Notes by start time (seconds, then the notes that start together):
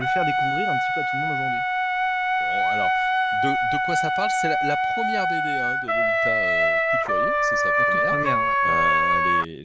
0.00 F#5
5.87 E5
7.07 D5
8.24 C#5